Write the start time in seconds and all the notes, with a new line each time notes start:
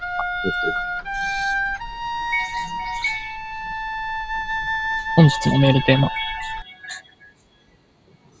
0.00 F5
1.04 G5
1.79 A#5
3.06 A5